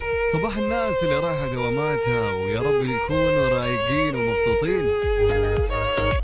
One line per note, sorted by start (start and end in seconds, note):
0.00 0.52 A#4
0.55 1.55 C5
1.55 2.59 A#4
2.59 2.84 G#4
2.86 3.09 A#4
3.09 3.60 C5
3.61 4.13 C#5
4.13 4.65 A#4
4.65 5.69 G#4
5.69 6.20 C#5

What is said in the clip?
صباح الناس اللي رايحة دواماتها ويا رب يكونوا رايقين ومبسوطين.